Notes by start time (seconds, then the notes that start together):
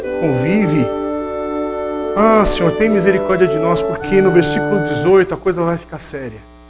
0.00 B3 D4 G4 B4
0.29 C4
0.59 D4 A4
1.17 F#4
2.02 A3
2.27 B3 D5
2.56 A3
2.84 G3 B4 E5
3.42 A3 C#4 A4
3.98 D3 D4 F#5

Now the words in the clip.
convive. Ah, Senhor, tem misericórdia de nós, porque no versículo 18 a coisa vai ficar séria.